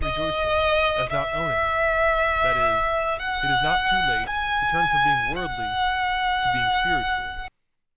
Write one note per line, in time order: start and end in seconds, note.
0.01 1.09 D#5
1.09 3.19 E5
3.19 4.26 F#5
4.26 5.33 G#5
5.36 7.48 F#5